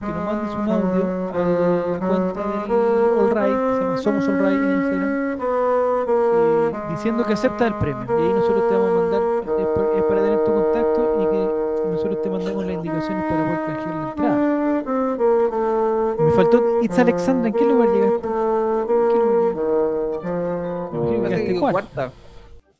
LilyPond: \new Staff \with { instrumentName = "bassoon" } { \time 4/4 \tempo 4 = 89 gis4 fis4 f4 fis8 gis8 | ais4 c'4 cis'2 | b4 ais4 gis2 | ais2 dis2~ |
dis2. dis'4~ | dis'4 d'4 c'8 ais8 a4 | ais4 f4 ais4 a4 | ais4 dis4 f4 ais,4 | }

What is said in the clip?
Que nos mandes un audio a la cuenta del All Right, que se llama Somos All Right en Instagram, eh, diciendo que acepta el premio. Y ahí nosotros te vamos a mandar, es, para tener tu contacto y que nosotros te mandemos las indicaciones para poder canjear la entrada. Me faltó It's Alexandra, ¿en qué lugar llegaste? ¿En qué lugar llegaste? Me imagino que que cuarta. cuarta.